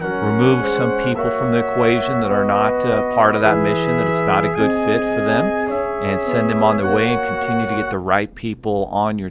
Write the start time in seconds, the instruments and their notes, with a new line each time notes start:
0.00 tuba F#3, trombone C#4, horn A#4, trumpet F#5
0.58 tuba G#3, horn C5
1.14 tuba A#3, trombone F#4, horn C#5, trumpet E5
2.28 tuba B3, horn B4, trumpet D#5
3.42 tuba E3, trombone G#4, trumpet E5
4.55 tuba C4, horn D#5, trumpet G#5
5.67 tuba C#4, horn C#5, trumpet E5
6.25 tuba B3
6.82 tuba A#3, trombone F#4, trumpet F#5